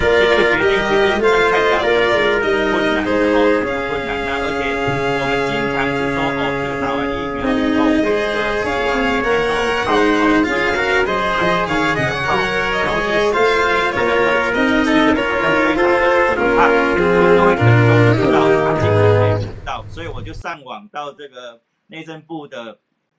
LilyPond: <<
  \new Staff \with { instrumentName = "violin" } { \time 4/4 \tempo 4 = 99 d''4 dis''4 f''8 dis''8 d''4 | dis''4 c''4 f''2~ | f''1~ | f''16 dis''2 f''4 fis''8.~ |
fis''4~ fis''16 f''4 dis''4 f''8 fis''16~ | fis''4 dis''4 f''4 cis''4 | dis''4 cis''4 c''4 ais'4 | gis'4 ais'4 g'4 gis'4 | }
  \new Staff \with { instrumentName = "trumpet" } { \time 4/4 ais'2 c''4 ais'4~ | ais'4 gis'2.~ | gis'1~ | gis'4~ gis'16 c''4 cis''4.~ cis''16~ |
cis''16 c''4 gis'8 ais'8 c''4 cis''8 dis''16 | cis''2 c''4 ais'4~ | ais'8 a'8 ais'4 a'4 f'4~ | f'2 dis'2 | }
  \new Staff \with { instrumentName = "cello" } { \time 4/4 f'4 g'4 f'2 | dis'2 cis'2~ | cis'1~ | cis'16 dis'4 gis'2 ais'8.~ |
ais'16 dis'4 f'8 fis'8 gis'4.~ gis'16~ | gis'16 ais'4 gis'8. f'2 | dis'4 f'2 cis'4 | c'4 d'4 ais4 b4 | }
  \new Staff \with { instrumentName = "tuba" } { \time 4/4 ais4 g4 a4 ais8 gis8 | g4 gis4 cis'2 | cis2.~ cis16 cis'8.~ | cis'16 c'4 gis4 cis'8 c'8 ais8.~ |
ais16 gis4 cis'4 fis8 f8 dis8 cis16~ | cis16 fis4 gis8. a4 ais4 | c'4 cis'8 dis'8 f'4 ais4 | f4 ais,4 dis4 gis,4 | }
>>